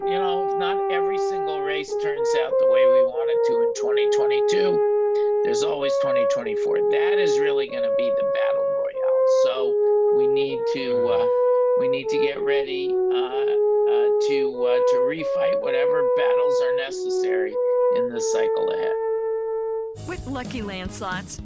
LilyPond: \new Staff \with { instrumentName = "horn" } { \time 4/4 \tempo 4 = 96 g'2. gis'8 ais'8 | c''4 ais'4 gis'2~ | gis'4~ gis'16 cis''4 gis'4.~ gis'16~ | gis'16 cis''2 c''4 gis'8.~ |
gis'8. ais'8 b'2 a'8 gis'16~ | gis'16 fis'4 gis'2 b'8.~ | b'16 cis''8. b'2 fis'4 | b'4 a'2. | }